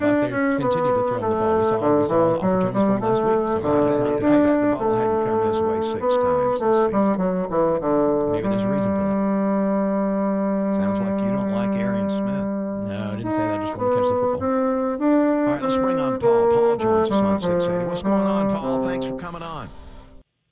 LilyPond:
\new Staff \with { instrumentName = "bassoon" } { \time 4/4 \tempo 4 = 100 d'8 cis'8 b4 a4 d8 e8 | fis8 g8 a4 d4 d'4 | a2 b4 a8 g8 | fis8 e8 d4 g2~ |
g1~ | g2 dis'4 b4 | c'4 d'4 c'4 ais4 | a8 g8 f4 g4 c4 | }